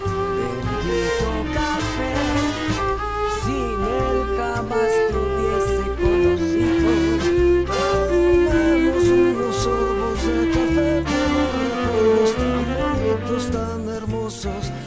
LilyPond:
\new Staff \with { instrumentName = "viola" } { \time 4/4 \tempo 4 = 141 g'4. gis'8 ais'4 dis'4~ | dis'4 d'4 dis'8 g'8 gis'4 | g'2. a'4 | g'2 f'4 e'4~ |
e'4 f'4 g'4 f'4 | e'4 f'4 g'2 | e'2 d'4 c'8 b8 | a4 b8. c'16 d'8 a8 b4 | }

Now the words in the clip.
bendito café, sin él jamás te hubiese conocido. Tomemos unos sorbos de café por los recuerdos tan bonitos, tan hermosos